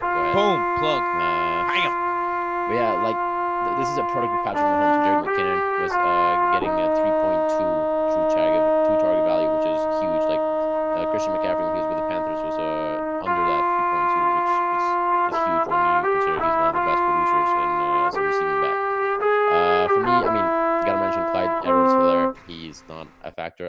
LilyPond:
\new Staff \with { instrumentName = "trombone" } { \time 4/4 \tempo 4 = 86 f'1~ | f'2~ f'8 d'4 g'8~ | g'8 f'4 dis'2~ dis'8~ | dis'1~ |
dis'2. f'4~ | f'2 e'8 f'8 g'8 e'8 | f'2 g'4. gis'8~ | gis'8 g'16 f'16 e'2 c'4 | }